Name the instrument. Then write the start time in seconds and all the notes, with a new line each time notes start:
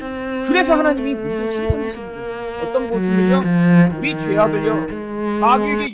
cello
0.00 C4
0.97 A3
1.94 A#3
2.92 F#3
3.43 F3
3.90 D#3
4.90 G#3